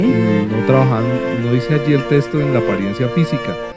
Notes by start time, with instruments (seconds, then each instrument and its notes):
0.00 cello F3, viola F4, violin A4 C5
0.24 viola D#4
0.46 cello G3, viola D4, violin G4 A#4
0.91 cello A3, viola C4, violin F4 C5
1.40 cello A#3, viola A#3, violin D5
2.33 viola F3, cello A3, violin C5
2.80 cello A#3, viola A#3, violin D5